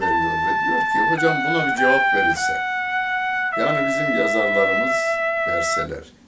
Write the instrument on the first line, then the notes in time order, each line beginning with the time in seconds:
trumpet
0.00 A5
1.17 F#5
1.76 G5
2.36 F#5
3.52 E5